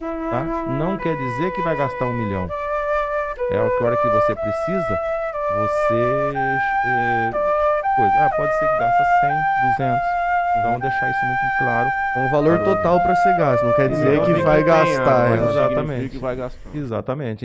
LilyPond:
\new Staff \with { instrumentName = "flute" } { \time 4/4 \tempo 4 = 121 e'2 b'2~ | b'4 d''4.~ d''16 b'4 d''16~ | d''8. e''2 d''4~ d''16~ | d''8. g''2 d''4 g''16~ |
g''8. dis''4 f''4 g''4 f''16~ | f''4.~ f''16 g''2~ g''16~ | g''4 dis''4 f''4 d''4 | dis''8 d''8 c''2 d''4 | }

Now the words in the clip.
tá? Não quer dizer que vai gastar um milhão. É a hora que você precisa, você... eh, coisa. Ah, pode ser que gasta 100, 200. Então, Uhum. deixar isso muito claro. É um valor total para ser gasto. Não quer dizer não que vai empenhado, gastar. é. significa Exatamente. que vai gastar. Exatamente.